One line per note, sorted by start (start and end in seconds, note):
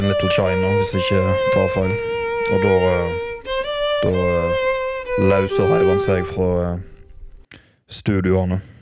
0.00 0.43 D5
0.43 0.89 A#4
0.92 1.81 C5
1.81 3.41 A#4
3.45 3.64 C5
3.64 4.10 D5
4.13 5.04 C5
5.05 5.49 B4
5.49 6.40 G4